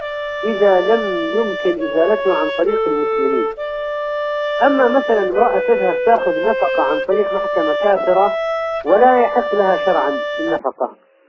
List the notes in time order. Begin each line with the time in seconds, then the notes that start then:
0.00 D5
1.77 C#5
2.65 A4
3.57 D5
5.32 B4
6.17 C5
7.08 D5
7.94 E5
8.84 D5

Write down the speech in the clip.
إذا لم يمكن إزالته عن طريق المسلمين. أما مثلا امرأة تذهب تأخذ نفقة عن طريق محكمة كافرة ولا يحق لها شرعا النفقة.